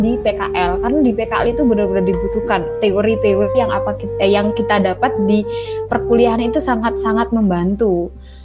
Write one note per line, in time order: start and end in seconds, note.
0.00 0.23 G#4
0.27 1.21 G4
1.21 3.06 A#4
3.06 3.98 C5
3.98 4.92 A#4
4.96 5.42 A4
5.42 5.65 A#4
5.65 5.88 A4
5.91 6.36 G4
6.36 6.58 A4
6.58 6.81 F#4
6.85 7.32 G4